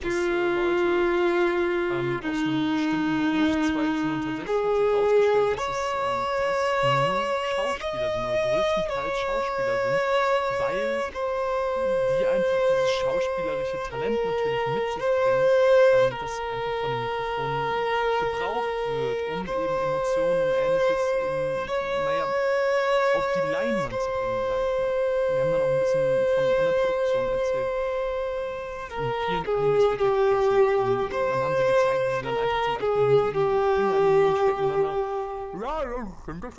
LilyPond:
\new Staff \with { instrumentName = "violin" } { \time 4/4 \tempo 4 = 54 f'2 dis'2 | gis'4 cis''2 dis''4 | cis''2 c''2~ | c''8 ais'4 c''4 ais'4.~ |
ais'4. c''2 cis''8~ | cis''4. c''2~ c''8~ | c''2 ais'8 gis'8 g'4 | c''4 ais'8 gis'8 g'2 | }